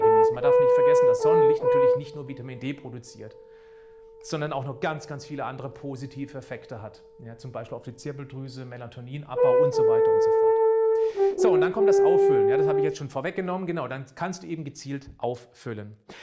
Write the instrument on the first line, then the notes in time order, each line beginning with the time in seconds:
horn
0.00 A4
0.41 B4
1.19 A4
1.61 B4
2.02 A4
9.35 B4
9.72 A4
11.15 G4
11.38 F#4
11.76 G4